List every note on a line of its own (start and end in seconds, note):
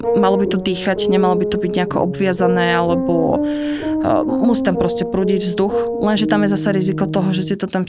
0.02 0.47 A#3
0.47 0.94 F#3
0.95 1.90 G#3
1.90 2.37 C#3
2.39 2.86 A#3
2.88 3.30 C4
3.30 3.78 D4
3.81 4.26 D#4
4.26 4.74 C4
4.74 5.19 A#3
5.19 5.66 G#3
5.70 6.15 A#3
6.15 7.55 D#3